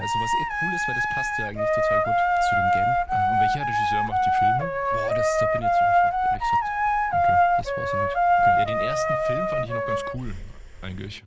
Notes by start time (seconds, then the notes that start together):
0.00 A#5
0.49 G#5
1.55 D#5
2.04 F5
3.06 F#5
3.58 G#5
4.09 F#5
4.60 C#5
5.08 D#5
5.60 F5
6.10 F#5
6.40 A#5
6.61 G#5
7.11 F5
7.64 C#5
8.14 F5
8.65 D#5
9.67 C#5